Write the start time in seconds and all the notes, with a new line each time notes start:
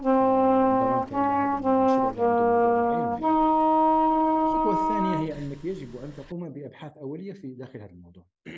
0.00 C4
1.08 C#4
1.60 C4
2.14 A#3
3.19 D#4